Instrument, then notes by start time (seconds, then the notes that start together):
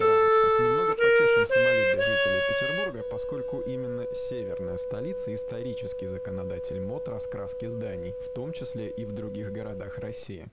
clarinet
0.00 A4
0.98 A#4
1.49 C5
1.98 C#5
2.92 B4